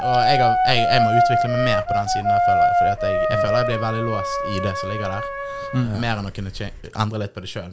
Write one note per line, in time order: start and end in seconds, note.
0.00 0.73 F#5
0.74 1.46 F5
1.46 1.83 D#5
1.85 2.03 F5
2.04 2.22 F#5
2.23 2.96 F5
2.97 3.70 D#5
3.70 5.89 C#5